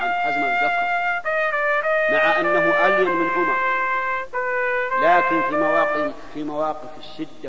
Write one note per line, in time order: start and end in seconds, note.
0.00 1.22 F5
1.24 1.51 D#5
1.51 1.82 D5
1.82 2.43 D#5
2.43 3.04 D5
3.06 4.28 C5
4.32 4.90 B4
4.90 5.51 C5
5.51 6.12 D5